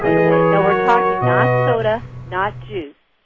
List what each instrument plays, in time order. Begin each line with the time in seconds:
0.00 tuba E3, trombone G#4, horn B4, trumpet D#5
0.30 trumpet C#5
0.58 tuba F#3, trombone F#4, horn A#4
1.21 tuba B2, horn B4, trumpet D#5